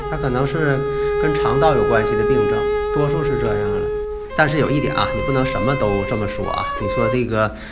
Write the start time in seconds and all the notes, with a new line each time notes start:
0.00 G#4
4.29 C5
6.43 C#5
6.80 C5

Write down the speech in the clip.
他可能是跟肠道有关系的病症，多数是这样了。但是有一点啊，你不能什么都这么说啊。你说这个